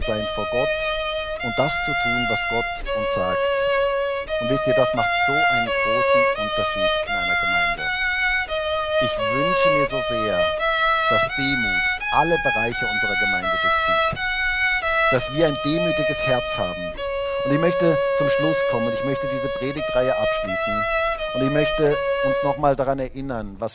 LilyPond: \new Staff \with { instrumentName = "violin" } { \time 4/4 \tempo 4 = 85 dis''2 f''2 | cis''2 dis''4 f''4 | cis''4 dis''4 f''4 fis''4 | dis''4 cis''4 dis''4 e''4 |
fis''4 gis''4 fis''4 e''4 | fis''4 e''8 dis''2~ dis''8 | cis''1 | dis''4 e''4 dis''4 cis''4 | }